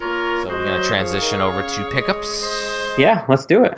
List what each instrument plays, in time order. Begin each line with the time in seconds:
0.00 bassoon A#3, clarinet F4, oboe A#4, flute C#5
0.46 bassoon G#3, clarinet F#4, oboe C5, flute D#5
0.75 bassoon F#3
0.95 bassoon F3, clarinet G#4, oboe C#5, flute F5
1.19 bassoon D#3
1.45 bassoon C#3
1.91 bassoon G#3, flute D#5
2.41 oboe C5